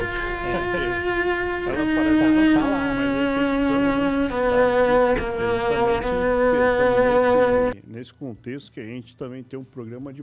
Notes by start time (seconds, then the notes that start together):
0.00 F4
1.75 D#4
2.60 C#4
4.30 B3
5.18 A#3
6.02 B3